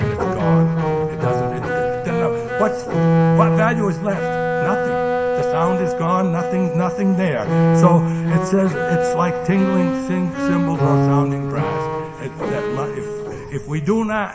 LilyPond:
\new Staff \with { instrumentName = "double bass" } { \time 4/4 \tempo 4 = 145 gis8 fis8 e4 dis4 b,4 | b4 ais4 b4 e4~ | e2 b2~ | b1~ |
b2 e2 | fis4 b2 c'4~ | c'4 cis'4 cis2 | dis2 gis2 | }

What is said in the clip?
and it's gone. It doesn't, it, then uh, what's, what value is left? Nothing. The sound is gone, nothing, nothing there. So it says it's like tingling cymbals or sounding brass. It, that if, if we do not